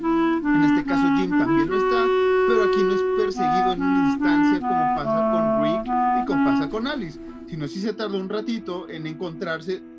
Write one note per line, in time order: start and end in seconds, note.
0.00 0.41 E4
0.41 0.82 D4
0.83 1.25 C#4
1.27 1.44 D4
1.44 1.65 E4
1.68 3.33 F#4
3.33 3.74 B3
3.75 4.17 C#4
4.17 4.59 D4
4.59 5.00 B3
5.02 5.84 A3
5.84 6.25 B3
6.25 6.67 C#4